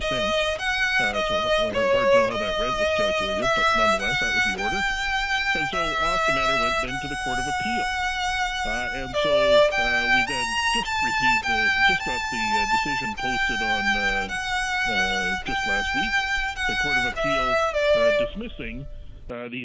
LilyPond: \new Staff \with { instrumentName = "violin" } { \time 4/4 \tempo 4 = 105 dis''4 fis''4 dis''4 cis''4 | dis''2 e''4 fis''4 | g''2 e''2 | fis''1 |
d''4 g''4 ais''4 a''4 | g''4 a''2 g''4~ | g''4 fis''2 g''4~ | g''4 fis''4 e''4 d''4 | }